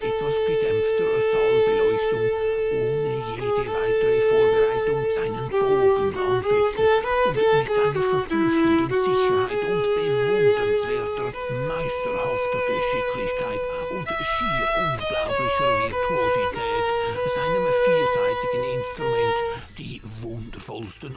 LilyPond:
\new Staff \with { instrumentName = "violin" } { \time 4/4 \tempo 4 = 98 a'1~ | a'4. gis'8 a'2~ | a'4 g'4 fis'8 gis'8 a'8 b'8 | a'8 gis'8 fis'8 e'4 fis'4 gis'8~ |
gis'2~ gis'8 b'4.~ | b'2. e''4~ | e''8 dis''8 cis''4 b'4 ais'4 | b'2. ais'4 | }